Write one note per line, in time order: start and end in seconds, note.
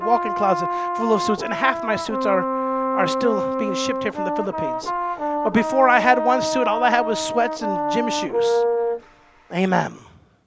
0.00 1.38 F4
1.40 2.08 E4
2.08 4.13 C4
4.13 4.48 D4
4.49 4.83 D#4
4.85 5.18 F4
5.18 5.52 D4
5.54 7.60 D#4
7.60 8.29 D4
8.30 8.99 A#3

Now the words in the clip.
walk in closet full of suits, and half my suits are, are still being shipped here from the Philippines. But before I had one suit, all I had was sweats and gym shoes. Amen.